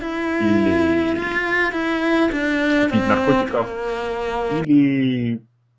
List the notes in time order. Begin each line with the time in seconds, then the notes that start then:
0.00 E4
1.15 F4
1.72 E4
2.31 D4
2.89 C4
3.48 A#3